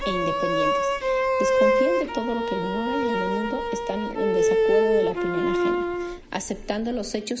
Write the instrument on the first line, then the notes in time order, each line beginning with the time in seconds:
violin
0.00 C#5
1.01 C5
2.07 A#4
4.13 A4
5.14 F4